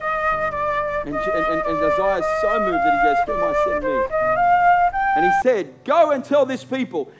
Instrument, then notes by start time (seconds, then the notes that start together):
flute
0.00 D#5
0.51 D5
1.11 D#5
1.63 D5
2.18 D#5
2.71 F5
3.26 D5
3.81 C5
4.09 D#5
4.36 F5
4.92 G5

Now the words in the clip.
And, and, and Isaiah is so moved that he goes, Here am I, send me. And he said, Go and tell this people.